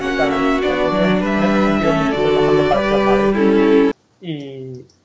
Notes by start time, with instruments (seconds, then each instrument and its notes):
0.00 cello A#3, viola C#4, violin F#4 F#5
0.30 violin E5
0.61 cello B3, viola D4, violin D5
0.91 cello F#3
1.19 cello G3, violin B4 E5
1.81 cello A3, viola C#4, violin A4
2.11 cello D3, viola F#4, violin D5
2.72 cello G3, viola G4, violin B4
3.33 viola C#4, violin E4 A4